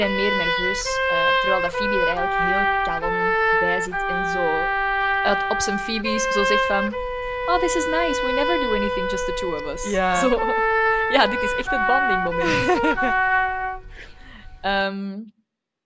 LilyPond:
\new Staff \with { instrumentName = "oboe" } { \time 4/4 \tempo 4 = 139 b'2 c''2 | b'4 g'2 a'4~ | a'4 g'2.~ | g'2 c''2 |
b'1~ | b'2. cis''4 | a'2 b'4 fis'4~ | fis'8 b'4 ais'8 fis'2 | }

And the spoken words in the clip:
en meer nerveus, eh, terwijl dat Phoebe er eigenlijk heel kalm bij zit en zo uit, op zijn Phoebe's zo zegt van... Oh, this is nice. We never do anything, just the two of us. Ja. Zo, ja, dit is echt het bonding moment. Ehm,